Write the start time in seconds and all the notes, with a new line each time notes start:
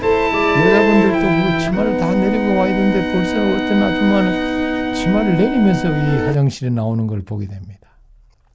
0.00 A3 E4 C5 A5
0.31 G#3 D5
0.59 A3 C5
1.13 E3 B4 G5
1.72 B3 D#4 F#5
6.06 A4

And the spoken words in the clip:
여자분들도 그 치마를 다 내리고 와야 되는데 벌써 어떤 아줌마는 치마를 내리면서 이 화장실에 나오는 걸 보게 됩니다.